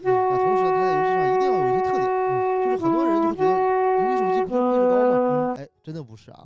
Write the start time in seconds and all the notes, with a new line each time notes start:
0.00 F#4
2.77 E4
3.34 F#4
4.47 B3